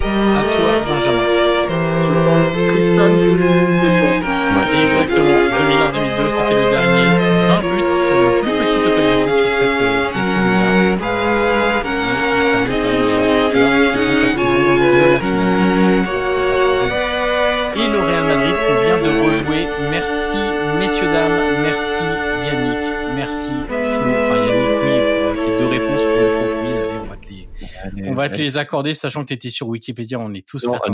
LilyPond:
<<
  \new Staff \with { instrumentName = "violin" } { \time 4/4 \tempo 4 = 71 dis''4 d''4 c''2 | gis''4 g''4 f''4 dis''4 | f''8 dis''8 cis''4 dis''4 f''4 | fis''4 f''4 fis''4 dis''4 |
f''8 fis''8 gis''4 fis''2~ | fis''4 e''4. fis''16 g''16 fis''4~ | fis''1 | e''4 d''4 cis''2 | }
  \new Staff \with { instrumentName = "violin" } { \time 4/4 ais'2. a'4 | c''4 ais'4 gis'8 ais'8 c''4~ | c''4 ais'4 gis'2 | ais'4 b'4 ais'4 gis'4~ |
gis'4 cis''8 b'8 ais'4 cis''4 | d''4 cis''2 a'4~ | a'1 | b'2 a'2 | }
  \new Staff \with { instrumentName = "viola" } { \time 4/4 g'4 f'4 g'4 f'4~ | f'8 dis'8 cis'8 dis'8 f'8 g'8 gis'4 | a'4 f'4 dis'4 cis'4~ | cis'4 gis'4 cis'4 dis'4 |
cis'8 dis'8 f'4 cis'4 fis'4 | b'4 gis'4 a'8 e'8 d'4~ | d'1 | b4 e'2. | }
  \new Staff \with { instrumentName = "cello" } { \time 4/4 g8 a8 ais4 e4 f4~ | f4 ais8 c'8 cis'4 gis4 | f4 ais4 c'4 cis'4 | fis4 gis4 ais4 c'4 |
cis'4 cis4 fis4 ais4 | b4 cis'4 a4 d'4~ | d'1 | gis2 a2 | }
>>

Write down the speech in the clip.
À toi, Benjamin. Je tente Tristan du déport. Ouais, Exactement. Ouais. 2001-2002, c'était le dernier. 20 buts, le plus petit total de buts sur cette euh, décennie-là. Euh, mais il termine quand même meilleur buteur. C'est donc la saison de la finale de Ligue des Champions entre les Leverkusen et le Real Madrid qu'on vient de rejouer. Merci, messieurs, dames. Merci, Yannick. Merci, Flo. Enfin, Yannick, oui, pour euh, tes deux réponses pour une fois au quiz. Allez, on va te les, on va te les accorder, sachant que tu étais sur Wikipédia, on est tous certains